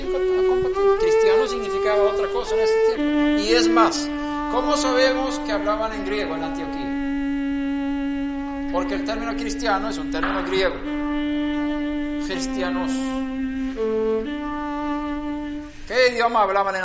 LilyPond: \new Staff \with { instrumentName = "viola" } { \time 4/4 \tempo 4 = 122 fis'4. g'8 a'4 g'4~ | g'4 a'4 d'4 e'4 | d'1 | cis'1~ |
cis'1~ | cis'2 d'2~ | d'4 c'2. | a4 d'2. | }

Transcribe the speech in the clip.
incompatible. Cristiano significaba otra cosa en ese tiempo. Y es más, ¿Cómo sabemos que hablaban en griego en Antioquía? Porque el término cristiano es un término griego. Cristianos. ¿Qué idioma hablaban en